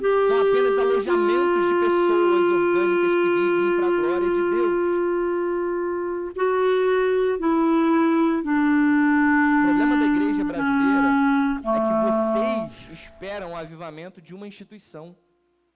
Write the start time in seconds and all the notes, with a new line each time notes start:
0.00 G4
1.05 F4
6.35 F#4
7.38 E4
8.43 D4
10.54 C#4
11.63 A3